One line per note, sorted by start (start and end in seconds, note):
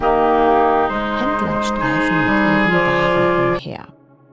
0.00 0.89 D#3
0.00 0.90 A#3
0.00 1.79 D#4
0.00 0.88 G4
0.88 2.23 G#3
0.88 1.78 G#3
0.88 2.67 C5
1.78 2.67 D#4
1.78 3.58 G#4
2.26 2.71 G3
2.67 3.59 F3
2.67 3.57 F4
2.67 3.59 D5